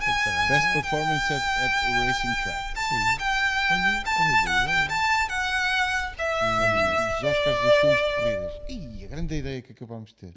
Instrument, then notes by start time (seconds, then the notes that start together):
violin
0.00 G#5
0.83 G5
2.75 A5
3.18 G5
4.05 A5
4.46 F#5
4.67 G5
4.89 A5
5.28 F#5
6.18 E5
7.22 D5